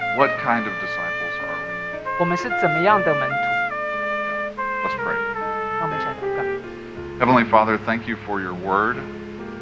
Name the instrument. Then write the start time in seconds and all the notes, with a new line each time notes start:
trumpet
0.00 F5
0.19 D#5
0.37 D5
2.05 C5
2.49 F5
2.88 D5
3.30 F5
3.70 D5
4.57 C5
4.98 A#4
5.34 A4
6.21 G4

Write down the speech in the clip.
What kind of disciples are we? 我们是怎么样的门徒？Yeah. Let's pray. 让我们一起来祷告。Heavenly Father, thank you for your word.